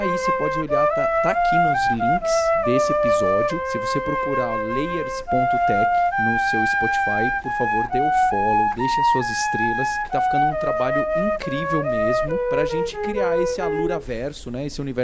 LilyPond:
\new Staff \with { instrumentName = "flute" } { \time 4/4 \tempo 4 = 137 c''4. d''8 e''4 f''4 | g''8 f''8 e''4 d''2 | c''1 | f''2 g''2~ |
g''4 gis''4 fis''4 gis''4 | ais''4 gis''2 fis''4 | dis''2 cis''4 dis''4 | b'4 ais'8 gis'8 b'4 gis'4 | }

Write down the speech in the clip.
aí, você pode olhar, tá, tá aqui nos links desse episódio. Se você procurar layers.tech no seu Spotify, por favor, dê o follow, deixe as suas estrelas, que tá ficando um trabalho incrível mesmo pra gente criar esse Alura verso, né? Esse